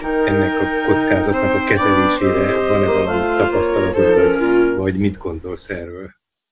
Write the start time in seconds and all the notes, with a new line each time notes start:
0.00 D#3 D#4 A#4 G5
0.87 D#4
1.31 C4 C5
1.75 B3 D4 D5
2.17 C4 G4 C5 D#5
2.86 A#3
3.04 A3 F4 F5
3.50 A#3 C#5
3.73 A#4
3.93 F3 D#4 A4 C5
4.15 C#4 A#4
4.39 A#2 F4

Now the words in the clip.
ennek a kockázatnak a kezelésére van-e valami tapasztalatod, vagy, vagy mit gondolsz erről?